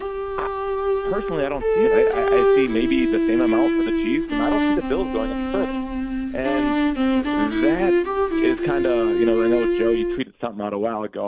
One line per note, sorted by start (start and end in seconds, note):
0.00 1.59 G4
1.60 2.12 A4
2.12 2.65 G4
2.68 4.28 E4
4.29 4.80 D4
4.80 6.40 C4
6.44 6.95 D4
6.95 7.22 C4
7.24 7.50 D4
7.50 7.77 E4
7.79 8.05 F4
8.05 8.30 G4
8.30 8.57 E4
8.58 10.18 F4